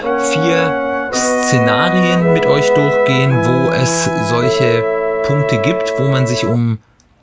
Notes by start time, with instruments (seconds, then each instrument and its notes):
0.00 tuba A#3, trombone C#4, horn C#5, trumpet F#5
1.08 tuba B3, trombone F#4, horn B4, trumpet D#5
2.18 tuba G#3, trombone B3, trumpet E5
3.28 tuba E3, trombone E4, trumpet G#5
4.39 tuba A3, horn C#5, trumpet E5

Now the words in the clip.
vier Szenarien mit euch durchgehen, wo es solche Punkte gibt, wo man sich um